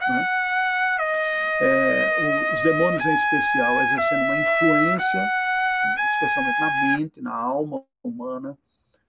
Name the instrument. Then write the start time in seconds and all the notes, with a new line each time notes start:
trumpet
0.00 F#5
0.98 D#5
2.98 G#5
3.97 E5
4.98 F#5
5.97 G#5